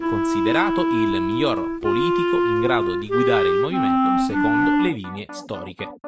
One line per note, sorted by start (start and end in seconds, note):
0.00 1.81 E4
1.81 3.04 F4
3.09 3.69 G4
3.69 4.30 C4
4.30 4.90 D4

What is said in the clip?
considerato il miglior politico in grado di guidare il movimento secondo le linee storiche.